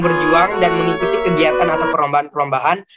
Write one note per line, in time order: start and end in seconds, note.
0.00 0.49 B3
0.00 0.47 F4
0.00 0.49 G#4
0.00 0.49 C#5
0.49 0.98 A3
0.49 0.97 F#4
0.49 1.47 C#5
0.49 0.97 F#5
0.97 1.47 A#3
0.97 1.22 G4
0.97 1.47 E5
1.22 1.71 F#4
1.47 1.93 B3
1.47 1.70 B4
1.47 1.70 D5
1.70 1.93 E4
1.70 1.93 A#4
1.70 1.93 C#5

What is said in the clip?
berjuang dan mengikuti kegiatan atau perlombaan-perlombaan,